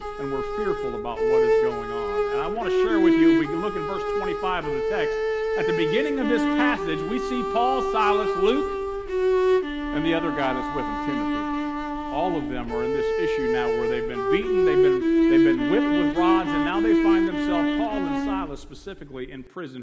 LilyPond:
\new Staff \with { instrumentName = "viola" } { \time 4/4 \tempo 4 = 104 gis'2 a'4 gis'4~ | gis'8 fis'8 e'4 gis'2 | a'2~ a'8. d'4 g'16~ | g'2.~ g'8. fis'16~ |
fis'8. d'2.~ d'16~ | d'2 a'2~ | a'8 g'8 fis'4 e'4 d'4 | e'8 d'8 e'4 d'4 cis'4 | }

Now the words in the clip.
and we're fearful about what is going on. And I want to share with you, if we look in verse 25 of the text, at the beginning of this passage, we see Paul, Silas, Luke, and the other guy that's with him, Timothy. All of them are in this issue now where they've been beaten, they've been, they've been whipped with rods, and now they find themselves, Paul and Silas specifically, in prison